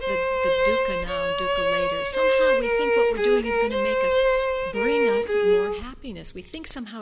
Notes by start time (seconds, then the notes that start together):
0.00 C5
1.07 C#5
2.12 C5
2.61 A#4
3.16 G#4
3.43 A#4
3.70 C5
4.73 A#4
5.27 G#4